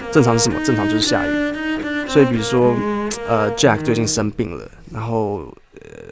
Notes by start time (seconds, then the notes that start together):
0.00 A#3
0.51 D#4
1.05 D4
1.54 D#4
1.82 D4
2.07 C4
2.36 A#3
2.62 G#3
3.12 A#3
3.65 D#3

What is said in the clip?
正常是什么？正常就是下雨。所以比如说，呃，Jack 最近生病了，然后，呃